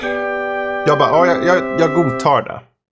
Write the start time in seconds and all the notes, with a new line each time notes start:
0.00 B3 G4 D5 G5
1.13 C4 C5 E5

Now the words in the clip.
Jag bara, ja, jag, jag, jag godtar det.